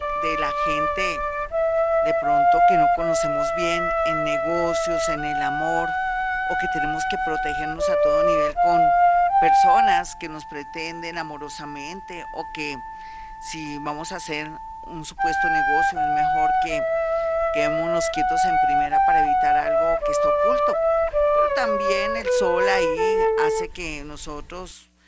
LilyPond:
\new Staff \with { instrumentName = "flute" } { \time 4/4 \tempo 4 = 81 d''2 e''4 f''4 | e''2. fis''4~ | fis''2~ fis''8 d''4 f''8~ | f''8 g''4 a''2~ a''8~ |
a''1~ | a''8 g''4 fis''4 e''4.~ | e''8 fis''4 g''8 fis''8 e''8 d''4 | e''8 d''8 cis''4 b'4 a'4 | }